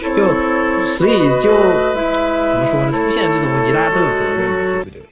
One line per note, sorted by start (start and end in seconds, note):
0.00 0.97 C4
0.00 0.97 E4
0.00 0.99 A4
0.00 0.98 C#5
0.97 1.45 B3
0.97 1.95 F#4
0.97 2.91 B4
0.97 1.94 D#5
1.48 1.93 A3
1.93 2.90 G#3
1.93 3.88 E4
1.93 2.91 E5
2.90 3.87 A3
2.90 4.84 A4
2.90 4.84 C#5
3.89 4.36 G#3
3.89 4.84 F#4
4.36 4.84 F#3